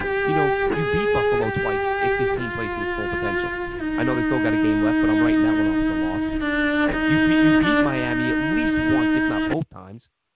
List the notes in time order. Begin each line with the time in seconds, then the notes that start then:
0.00 G4
0.73 G#4
1.42 G4
2.37 F4
3.79 D#4
6.40 D4
6.93 D#4
7.62 D4
7.84 D#4